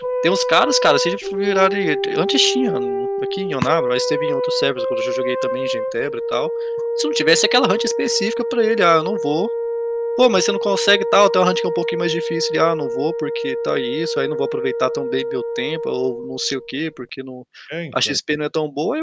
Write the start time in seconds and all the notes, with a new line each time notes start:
0.00 B4
1.22 G4
3.63 B4
4.76 C5
5.98 A#4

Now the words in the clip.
tem uns caras, cara, se virarem. Antes tinha aqui em Onabra, mas teve em outros servers, quando eu já joguei também em Gentebra e tal. Se não tivesse aquela hunt específica pra ele, ah, eu não vou. Pô, mas você não consegue tal, tem uma hunt que é um pouquinho mais difícil, ah, não vou porque tá isso, aí não vou aproveitar tão bem meu tempo, ou não sei o que, porque não, É, a então, XP não é tão boa, aí